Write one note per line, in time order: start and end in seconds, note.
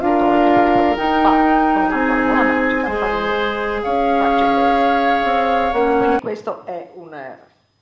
0.00 0.96 D4
0.00 0.95 F4
0.00 1.89 A#4
0.00 0.95 F5
0.96 2.86 D#4
0.96 1.93 D#4
0.96 1.91 G5
1.89 2.87 C4
1.89 2.84 G#4
1.89 3.83 G#5
2.85 3.82 G#3
2.85 5.72 G#4
2.85 3.80 C5
3.83 5.24 C#4
3.83 6.19 C#5
3.83 5.73 F5
5.24 5.71 C4
5.73 6.19 A#3
5.73 6.19 C#4
5.73 6.19 F#5